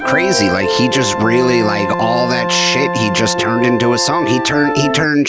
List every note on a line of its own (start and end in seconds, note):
0.00 0.30 C4
0.00 0.58 E4
0.00 4.48 C5
0.00 0.58 G5
0.30 0.59 A#3
0.59 0.90 A3
0.59 4.19 F4
0.59 5.05 A5
0.90 1.19 G3
1.20 3.34 F3
3.34 4.20 F4
4.20 4.49 E4
4.20 4.48 G4
4.48 4.79 D4
4.48 5.05 A4
4.48 4.75 F5
4.75 5.05 C4
4.75 5.04 E5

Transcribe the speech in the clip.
crazy. Like he just really like all that shit he just turned into a song. He turned he turned